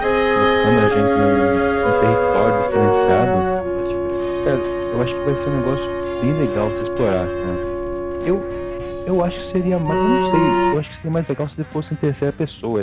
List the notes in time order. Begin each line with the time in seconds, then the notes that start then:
0.00 C4 G#4 D#5 G#5
0.90 C#4 C#5 F5
1.82 B3
2.68 A#3 F#4 F#5
3.17 F#3
3.57 C#4 F4 G#5
9.85 F#3 F#4 A#5
10.29 F4